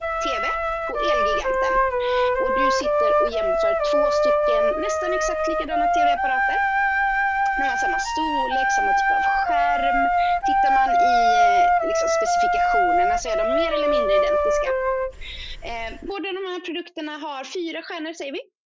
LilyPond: \new Staff \with { instrumentName = "flute" } { \time 4/4 \tempo 4 = 127 e''2 d''4 c''4 | b'4 c''4 d''4 e''4 | d''2 dis''2 | f''4 g''2.~ |
g''4 ais''4 g''2 | f''2 g''4 f''4~ | f''4 e''4 f''2 | e''4 d''2 c''4 | }